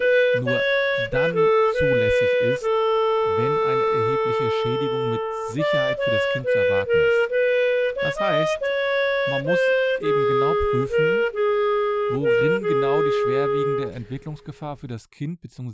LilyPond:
\new Staff \with { instrumentName = "clarinet" } { \time 4/4 \tempo 4 = 138 b'4 cis''4. b'8 a'4 | b'2 a'2~ | a'1~ | a'8. d''4 cis''4 b'4 ais'16~ |
ais'8. b'4. cis''8 dis''4 cis''16~ | cis''4.~ cis''16 c''4~ c''16 gis'4~ | gis'4 ais'4 gis'2 | ais'4 gis'2. | }